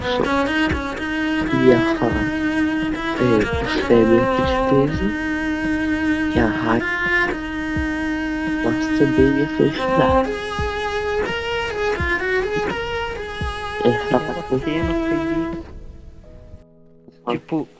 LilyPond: \new Staff \with { instrumentName = "cello" } { \time 4/4 \tempo 4 = 123 b8 cis'8 dis'8 cis'8 dis'4 e'4 | dis'2 e'8 cis'8 ais8 dis'16 cis'16 | c'2 dis'2~ | dis'2 f'4 dis'4~ |
dis'1 | c'4 gis'2 ais'4 | gis'8 f'8 fis'8 gis'8 ais'4 gis'4~ | gis'2 e'2 | }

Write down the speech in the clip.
sou? E ela fala, é, você é minha tristeza e a raiva, mas também minha felicidade. Essa Aquela cena foi de. Tipo,